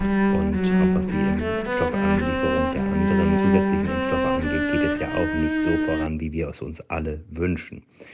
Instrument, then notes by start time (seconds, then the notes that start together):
cello
0.00 G3
0.52 F#3
1.11 G3
1.39 A3
1.65 B3
1.92 G3
2.20 C4
2.75 G3
3.86 C4
4.42 D4
4.97 D#4